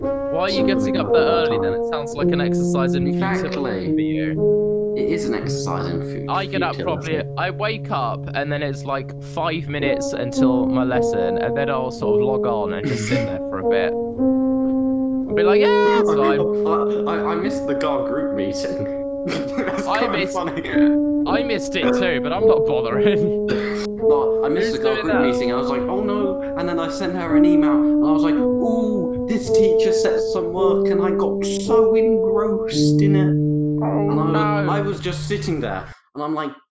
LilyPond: \new Staff \with { instrumentName = "tuba" } { \time 4/4 \tempo 4 = 55 cis'8 c'8 ais4 f4 fis8 dis8 | gis4 cis2.~ | cis4 cis'8 c'8 ais4 gis4 | cis'8 ais8 c'4 gis2 |
cis'2. d'8 cis'8 | b8 a8 gis4 a4 b4 | cis'4 d'4 b4 a4 | g4 a4 d2 | }